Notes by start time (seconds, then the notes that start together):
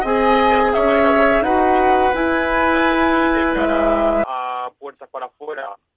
0.00 C4 G#4 D#5 G#5
0.73 C#4 C#5 E5
1.41 D#4 F#4 B4 F#5
2.13 E4 G#5
3.55 G#3 E5